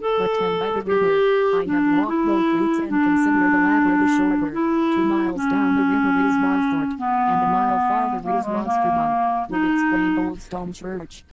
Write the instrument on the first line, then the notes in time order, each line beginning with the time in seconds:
clarinet
0.00 A4
0.86 G4
1.65 D4
2.07 E4
2.88 D4
4.52 E4
5.34 C#4
6.98 B3
8.23 A#3
8.42 G#3
8.64 A#3
9.49 D#4